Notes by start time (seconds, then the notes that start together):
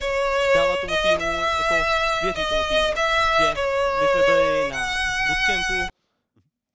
0.00 C#5
0.87 D#5
1.19 E5
2.35 D#5
2.96 E5
3.55 C#5
4.72 F#5